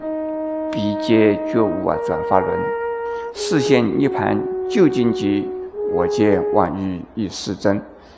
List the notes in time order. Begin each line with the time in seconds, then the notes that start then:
0.00 D#4
1.90 A#4
3.35 G#4
3.84 F#4
5.73 G#4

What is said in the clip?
比皆觉悟啊，转法轮，视现涅盘究竟极，我见万欲亦是真，